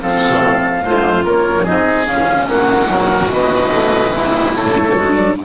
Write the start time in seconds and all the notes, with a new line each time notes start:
0.00 F3 C4 A4 F5
0.84 A3 F4 C5
1.23 A#3 A#4 C#5
1.63 D#4 G#4 D#5
1.69 C4
2.05 C#4 F5
2.48 A#3 F#4 F#5
2.88 F#3 F#4 A#4
3.30 B3 B4 D#5
3.70 A3
4.12 G#3 E4 E5
4.55 A3 A4 C#5
4.93 G#3 F#4
5.14 F#3 D5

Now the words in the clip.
struck down, but not destroyed. Because we